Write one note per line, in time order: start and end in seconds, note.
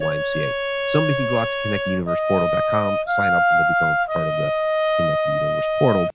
0.00 2.02 C#5
2.05 3.06 D#5
3.06 4.07 F5
4.07 6.10 D#5